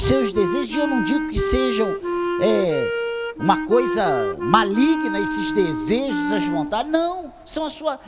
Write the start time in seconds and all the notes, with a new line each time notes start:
0.00 G4
0.32 F4
0.69 D#4
1.33 G4
2.00 F4
2.67 A#4
3.35 D#4
3.67 F4
4.01 G4
4.37 F4
4.70 D#4
6.04 D4